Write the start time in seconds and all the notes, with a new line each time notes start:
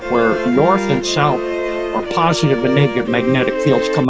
0.00 A3 F4 C5 F5
0.53 G3 A#4
1.01 A3 C5 D#5
2.05 A#3 A#4 D5
3.05 C4 D#4 G4 C5
3.55 A4